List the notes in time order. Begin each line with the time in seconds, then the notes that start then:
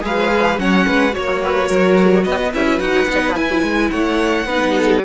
0.00 G#3 G#4 B4 F5
0.57 F#3 C#4 C#5 F#5
0.86 G#3 B4
1.10 F#4 C#5
1.17 A#3
1.42 B4
1.67 F#3 A#4
2.23 B3 B4 D#5
2.53 C#4 E4 E5
2.79 D#4 F#4 F#5
3.09 B3 D#4
3.33 E4 G#5
3.62 G#3
3.90 A3 C#5 F#5
4.45 B3 D#4 B4
4.77 A4